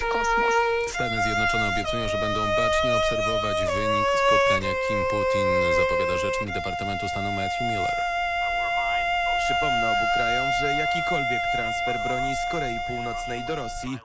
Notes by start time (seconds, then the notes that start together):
0.00 A#4
0.93 F5
1.84 D#5
3.68 C#5
4.62 C5
6.47 F5